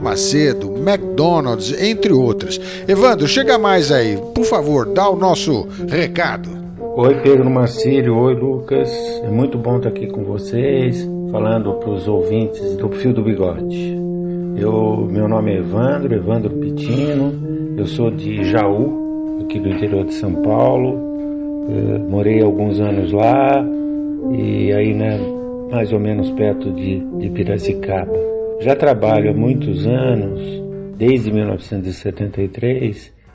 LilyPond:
\new Staff \with { instrumentName = "tuba" } { \time 4/4 \tempo 4 = 62 g4 fis4 g8 fis8 g8 a8 | ais8 a8 g4 f4 ais4 | a4 ais4 g4 f4 | ais8 a8 g4 f2~ |
f4 d4 dis4 dis'4~ | dis'4 d'2 dis'4 | d'4 c'4 b4 c'4 | f8 g8 a4 d4 g4 | }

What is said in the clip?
Macedo, McDonald's, entre outras. Evandro, chega mais aí, por favor, dá o nosso recado. Oi, Pedro Marcílio. Oi, Lucas. É muito bom estar aqui com vocês, falando para os ouvintes do Fio do Bigode. Eu, meu nome é Evandro, Evandro Pitino. Eu sou de Jaú, aqui do interior de São Paulo. Eu morei alguns anos lá e aí, né, mais ou menos perto de, de Piracicaba. Já trabalho há muitos anos, desde 1973,